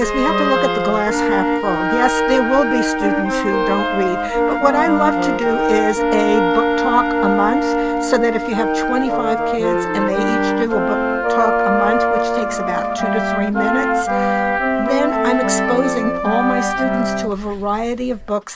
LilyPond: <<
  \new Staff \with { instrumentName = "flute" } { \time 4/4 \tempo 4 = 111 dis''4 f''2 g''4~ | g''2. f''4~ | f''2 g''4 f''4~ | f''2.~ f''8. g''16~ |
g''8. f''4 c''4 ais'4 c''16~ | c''8. d''2.~ d''16 | e''4 f''2 e''4~ | e''4 d''2 e''4 | }
  \new Staff \with { instrumentName = "oboe" } { \time 4/4 c''2 ais'2~ | ais'2 c''2 | ais'1~ | ais'1~ |
ais'4.~ ais'16 a'4 g'4 f'16~ | f'1 | g'4 f'4 g'2 | a'2 g'2 | }
  \new Staff \with { instrumentName = "clarinet" } { \time 4/4 gis'2 d'4 dis'4~ | dis'1 | d'8 c'8 d'4 dis'4 d'4~ | d'2.~ d'8. dis'16~ |
dis'8. ais4 f'8 dis'8 d'4 c'16~ | c'8. ais2.~ ais16~ | ais4 c'4 g4 c'4~ | c'2 b4 g4 | }
  \new Staff \with { instrumentName = "bassoon" } { \time 4/4 gis8 g8 f4 ais4 dis4~ | dis4 dis'8 d'8 c'8 ais8 gis4 | ais8 gis8 g8 f8 dis4 ais4~ | ais2.~ ais8. dis16~ |
dis8. d8 dis8 f4 g4 a16~ | a8. ais2~ ais16 gis4 | g4 a4 b4 c'8 b8 | a8 g8 f4 g4 c4 | }
>>